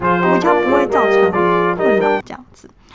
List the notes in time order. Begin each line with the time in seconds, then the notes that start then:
0.00 F3 F4 G#4 C5
0.21 D#4 G4
0.42 A#3 D4 F4 D5
0.66 G#3 C4
0.88 G3 A#3 G4 D#5
1.30 F3 F4 G#4 D5
1.76 G3 D#4 A#4 D#5
1.99 D4 G5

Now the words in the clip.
比较不会造成困扰这样子。